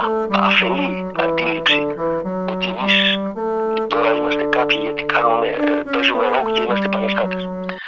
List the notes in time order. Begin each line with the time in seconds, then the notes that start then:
0.00 A3
0.29 G3
0.58 F#3
1.13 E3
1.67 D3
1.96 E3
2.23 F#3
2.80 G3
3.34 A3
3.88 D3
5.56 D4
5.84 C#4
6.11 B3
6.39 A3
6.67 G3
7.22 F#3